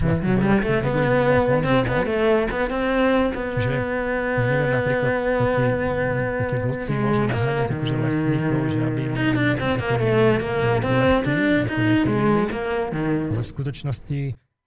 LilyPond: \new Staff \with { instrumentName = "cello" } { \time 4/4 \tempo 4 = 144 e8 fis8 g8 a8 b2 | c'8 b8 a4 b8 c'4. | b1~ | b1~ |
b8 gis4 ais4 dis4.~ | dis2 dis'8 d'8 c'8 ais8 | a4 ais4 c'4 d'4 | dis'4 gis4 ais4 dis4 | }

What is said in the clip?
vlastne bojovať s tým egoizmom a konzumom. Čiže ja neviem, napríklad takí, e, takí vlci môžu naháňať akože lesníkov, že aby im ne, ne, ako ne, ne, lesy ako nepilili, ale v skutočnosti